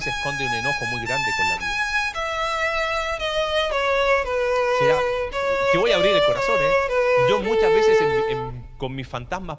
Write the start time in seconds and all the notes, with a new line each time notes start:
0.00 G#5
1.05 A5
1.60 G#5
2.14 E5
3.19 D#5
3.71 C#5
4.24 B4
5.32 C#5
5.86 D5
6.35 C#5
6.88 B4
7.44 A4